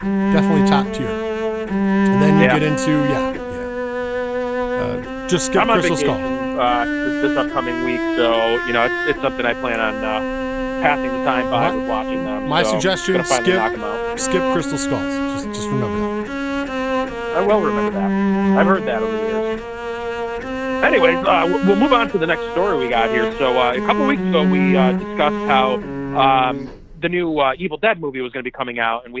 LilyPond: \new Staff \with { instrumentName = "cello" } { \time 4/4 \tempo 4 = 72 g4 a4 g4 c'4 | b2 c'2 | d'4 e'4 f'4 c'4~ | c'2.~ c'8 f'8~ |
f'8 ais8 c'8 cis'4 gis4 cis'8 | c'8 ais8 gis8 g4 a4 ais8~ | ais8 c'4 cis'4 ais4 a8 | ais8 gis8 fis4 gis4 cis4 | }